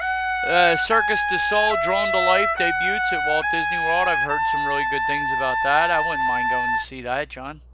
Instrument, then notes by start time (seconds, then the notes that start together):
trumpet
0.00 F#5
0.89 G#5
1.70 E5
2.56 F#5
3.41 G#5
4.29 A5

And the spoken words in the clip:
Uh, Cirque du Soleil Drawn to Life debuts at Walt Disney World. I've heard some really good things about that. I wouldn't mind going to see that, John.